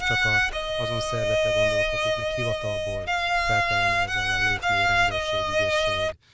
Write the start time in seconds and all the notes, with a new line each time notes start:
0.00 F#5
0.52 D#5
3.06 F5
4.07 F#5
4.62 F5
5.10 D#5